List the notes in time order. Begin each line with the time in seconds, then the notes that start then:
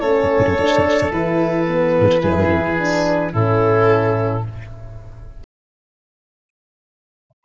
0.00 A3 C#4 A4 C#5
0.58 D4
1.11 E3 E4 B4
1.67 B3
2.22 E4 G#4
2.78 D4
3.32 A2 C#4 E4 A4